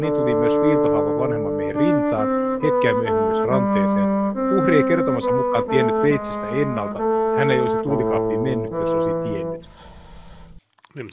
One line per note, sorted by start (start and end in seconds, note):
0.00 1.73 D3
1.73 2.15 D4
2.15 2.59 C4
2.59 3.03 B3
3.04 3.47 A3
3.49 4.34 G3
4.34 5.20 C4
5.20 5.63 B3
5.67 6.08 A3
6.08 6.95 G#3
6.96 7.83 A3
7.85 8.70 A2
8.70 9.57 E3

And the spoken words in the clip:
niin tuli myös viiltohaava vanhemman miehen rintaan, hetkeä myöhemmin myös ranteeseen. Uhri ei kertomassa mukaan tiennyt veitsestä ennalta. Hän ei olisi tuulikaappiin mennyt, jos olisi tiennyt. Niin,